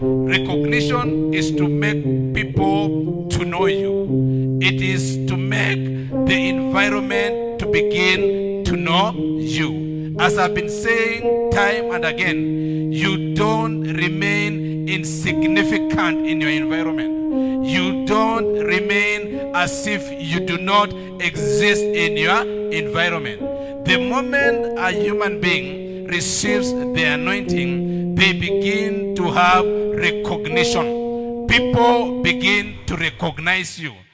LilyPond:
\new Staff \with { instrumentName = "tuba" } { \time 4/4 \tempo 4 = 59 c8 d8 dis8 d8 c8 dis8 f8 g8 | c2 c'4 ais8 gis8 | g8 f8 dis4 gis4 ais4 | dis2. dis'4~ |
dis'4 c'4 gis4 cis'4 | fis4 gis2 cis'8 b8 | ais8 gis8 fis4 b4 f4 | g4 gis4 ais4 b4 | }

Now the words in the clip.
Recognition is to make people to know you. It is to make the environment to begin to know you. As I've been saying time and again, you don't remain insignificant in your environment. You don't remain as if you do not exist in your environment. The moment a human being receives the anointing, they begin to have recognition. People begin to recognize you.